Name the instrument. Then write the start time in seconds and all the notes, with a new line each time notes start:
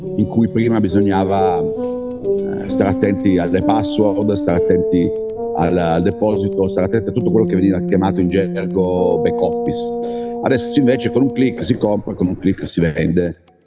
tuba
0.00 F#3
0.89 G3
1.36 A3
1.75 B3
2.23 G3
2.68 C4
3.60 D4
4.50 A3
5.36 A#3
6.29 G3
7.17 F3
8.94 A#3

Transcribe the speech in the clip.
in cui prima bisognava eh, stare attenti alle password, stare attenti al, al, deposito, stare attenti a tutto quello che veniva chiamato in gergo back office. Adesso invece con un click si compra, con un click si vende.